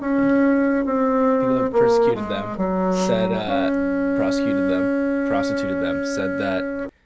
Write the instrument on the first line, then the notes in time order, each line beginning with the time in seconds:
bassoon
0.00 C#4
0.85 C4
1.72 A#3
2.14 G#3
2.57 F#3
3.46 C#4